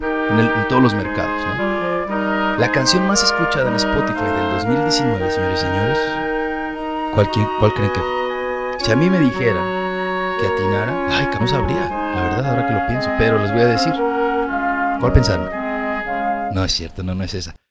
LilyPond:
<<
  \new Staff \with { instrumentName = "flute" } { \time 4/4 \tempo 4 = 116 ais'2 c''4 d''4 | dis''4 c''4 d''4 dis''4 | f''2 g''2~ | g''4 ais''2 gis''8 ais''8 |
gis''2 ais''2~ | ais''4 gis''4 ais''8 gis''4 fis''8 | f''4 dis''4 f''4 fis''4 | f''4 dis''2 f''4 | }
  \new Staff \with { instrumentName = "oboe" } { \time 4/4 g'2 gis'2 | ais'4 gis'8 g'8 f'4 ais'4 | c''4 ais'2.~ | ais'2 dis''2~ |
dis''4 cis''2.~ | cis''2. c''4 | gis'2. ais'4 | f'4 ais'4 gis'2 | }
  \new Staff \with { instrumentName = "clarinet" } { \time 4/4 dis'2. f'4 | dis'2 ais'4 dis'4~ | dis'4 d'4 dis'2~ | dis'2 fis'2~ |
fis'4 f'4 fis'2~ | fis'4 f'4 fis'8 f'8 dis'4 | cis'4 c'4 cis'2~ | cis'2 c'4 gis4 | }
  \new Staff \with { instrumentName = "bassoon" } { \time 4/4 dis2 gis4 g8 f8 | g4 gis2 g4 | a4 ais4 dis2~ | dis4 dis'2 b4~ |
b4 cis'4 fis2 | ais4 cis'4 fis4 gis4 | cis4 gis4 cis'8 c'8 ais4 | gis4 fis4 gis4 cis4 | }
>>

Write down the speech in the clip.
en, todos los mercados, ¿no? La canción más escuchada en Spotify del 2019, señores y señores, ¿cuál, ¿cuál creen que fue? Si a mí me dijeran que atinara, ay, que no sabría, la verdad, ahora que lo pienso, pero les voy a decir. ¿Cuál pensaron? No es cierto, no, no es esa.